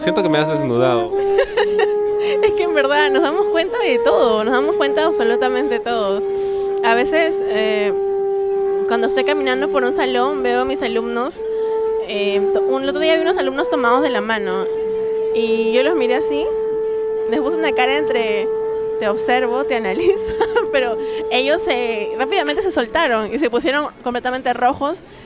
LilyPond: \new Staff \with { instrumentName = "horn" } { \time 4/4 \tempo 4 = 82 dis'4 f'8 g'8 gis'2 | g'8 gis'8 ais'4 gis'2 | g'1~ | g'2.~ g'8 a'8~ |
a'8 g'4 fis'4 b'4 a'8~ | a'1~ | a'1~ | a'1 | }